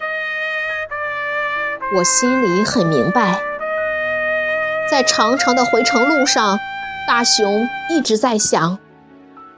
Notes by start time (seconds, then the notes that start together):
0.00 D#5
0.90 D5
1.80 C5
2.71 D5
3.59 D#5
5.36 F5
6.24 G5